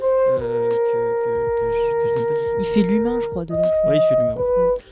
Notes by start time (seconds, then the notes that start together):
0.00 C5
0.40 A#4
3.49 D#5
4.36 B4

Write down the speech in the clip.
euh, que, que, que je, que je n'aime pas du tout. Il fait l'humain, je crois, dedans. Ouais, il fait l'humain. ouais. Mm.